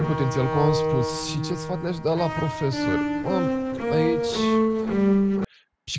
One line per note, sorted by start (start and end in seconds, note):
0.00 2.17 D#3
2.17 2.71 D#4
2.71 3.24 D4
3.24 3.78 C4
3.79 4.33 A#3
4.34 4.89 A3
4.89 5.44 G3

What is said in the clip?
potențial, cum am spus. Și ce sfat le-aș da la profesor? Mă, aici, și